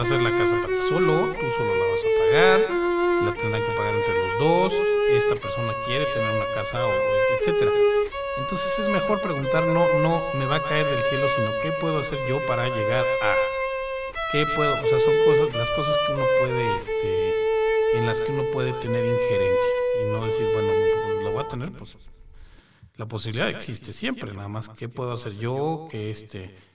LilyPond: \new Staff \with { instrumentName = "violin" } { \time 4/4 \tempo 4 = 89 f'4 fis'4 ais'4 a'4 | f'4 ais'2 gis'4 | cis''2 c''4 gis'4 | cis''2 c''4 cis''4~ |
cis''2 c''2~ | c''4 e''4 a'4 d''4 | c''8 ais'8 a'2. | b'2 a'2 | }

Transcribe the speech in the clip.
a ser la casa para ti solo, tú solo la vas a pagar, la tendrán que pagar entre los dos, esta persona quiere tener una casa, o etcétera. Entonces es mejor preguntar, no, no me va a caer del cielo, sino qué puedo hacer yo para llegar a. ¿Qué puedo? O sea, son cosas, las cosas que uno puede, este, en las que uno puede tener injerencia y no decir, bueno, pues lo voy a tener, pues la posibilidad existe siempre, nada más qué puedo hacer yo, que este,